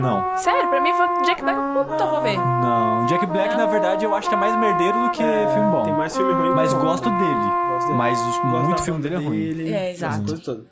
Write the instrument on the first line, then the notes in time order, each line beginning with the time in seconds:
trombone
0.00 F#4
0.44 F4
1.40 C#4
1.89 D#4
2.35 F4
3.28 D#4
4.24 F4
5.16 D#4
6.12 C4
7.01 F4